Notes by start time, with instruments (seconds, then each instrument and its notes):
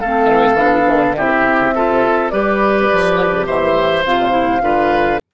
0.00 bassoon A3, clarinet C4, oboe A4, flute F5
0.56 bassoon B3, clarinet D4
1.16 bassoon C4, clarinet E4, oboe G4, flute E5
1.75 clarinet F4, oboe A4
2.29 bassoon G3, clarinet G4, oboe B4, flute D5
2.91 bassoon F3
3.46 bassoon E3, oboe C5, flute E5
4.04 bassoon C3, clarinet F4, flute F5
4.30 clarinet E4
4.61 bassoon D3, clarinet F4, oboe B4